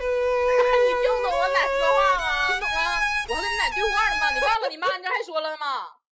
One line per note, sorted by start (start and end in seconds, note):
0.00 1.30 B4
1.30 2.17 C#5
2.18 2.60 F#5
2.60 3.26 G#5
3.28 3.71 A#5
3.71 4.55 G#5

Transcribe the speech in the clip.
你听懂我奶说话吗？听懂了？我还跟你奶对话呢嘛，你忘了你妈 你这还说了吗？